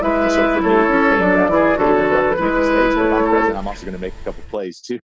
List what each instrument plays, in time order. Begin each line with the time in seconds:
0.00 bassoon G#3, clarinet E4, oboe B4, flute E5
0.62 bassoon A3, oboe A4, flute C#5
0.88 bassoon C#4
1.19 bassoon F#3, clarinet D4, flute D5
1.48 bassoon E3, clarinet E4, oboe G#4
1.74 bassoon D3, clarinet F#4, oboe A4, flute C#5
2.09 flute B4
2.36 bassoon G#3, clarinet E4, oboe B4
2.94 bassoon A3, flute C#5
3.24 oboe A4